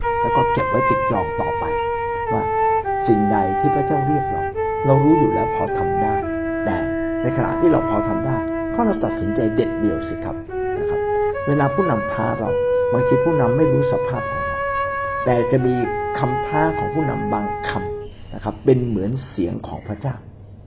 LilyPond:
\new Staff \with { instrumentName = "flute" } { \time 4/4 \tempo 4 = 106 ais'4 c''4 ais'2 | a'4 g'2. | a'2 g'4 e'4~ | e'1~ |
e'2~ e'8 fis'8 gis'4 | cis''2 b'2~ | b'4 cis''2 b'8 fis'8 | gis'1 | }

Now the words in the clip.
แล้วก็เก็บไว้ติดตรองต่อไปว่าสิ่งใดที่พระเจ้าเรียกเราเรารู้อยู่แล้วพอทำได้แต่ในขณะที่เราพอทำได้ก็เราตัดสินใจเด็ดเดี่ยวสิครับนะครับเวลาผู้นำท้าเราบางทีผู้นำไม่รู้สภาพของเราแต่จะมีคำท้าของผู้นำบางคำนะครับ เป็นเหมือนเสียงของพระเจ้า